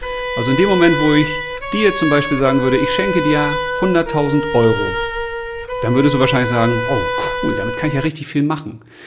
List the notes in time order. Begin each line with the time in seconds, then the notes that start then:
0.01 B4
1.60 C#5
2.43 B4
4.05 A#4
5.68 B4